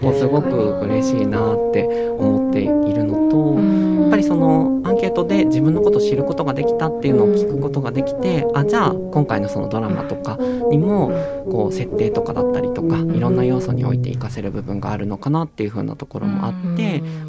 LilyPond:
\new Staff \with { instrumentName = "tuba" } { \time 4/4 \tempo 4 = 136 cis4 cis'4 c'4 ais4~ | ais4 c'4 d'4 dis'4~ | dis'4 d'4 c'4 ais4 | dis'4 gis4 cis'4 ais4 |
gis4 cis4 cis'8 b8 ais8 gis8 | fis4 cis'2~ cis'8 b8 | ais8 gis16 fis16 cis'4 fis4 gis8 ais8 | b4 e4 fis4 b,4 | }